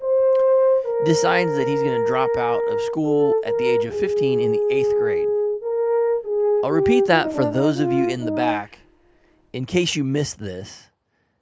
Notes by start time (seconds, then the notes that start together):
0.00 C5
0.84 A#4
3.03 A4
3.45 A#4
3.90 G#4
5.61 A#4
6.24 G#4
6.67 G4
7.11 F4
7.21 D#4
7.34 D4
7.52 D#4
7.75 F4
8.20 D#4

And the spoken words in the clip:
decides that he's going to drop out of school at the age of 15 in the eighth grade. I'll repeat that for those of you in the back in case you missed this